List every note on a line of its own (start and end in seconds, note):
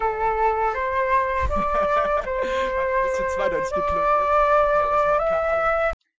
0.00 0.74 A4
0.74 1.48 C5
1.48 2.22 D5
2.25 3.70 C5
3.70 5.18 D5
5.18 5.92 E5